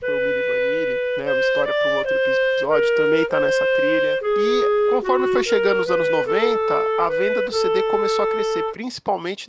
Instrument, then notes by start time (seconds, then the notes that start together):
clarinet
0.02 B4
1.24 C5
1.64 D5
2.05 C5
2.68 A#4
3.29 C5
4.21 G#4
5.02 F#4
5.45 A#4
5.86 B4
6.26 A4
7.08 B4
7.51 A4